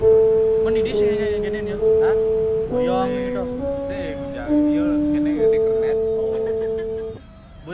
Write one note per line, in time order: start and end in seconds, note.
0.00 0.88 A3
0.90 1.78 G#3
1.78 2.68 A3
2.70 3.58 B3
3.58 4.47 C#4
4.47 5.36 D4
5.36 7.15 A3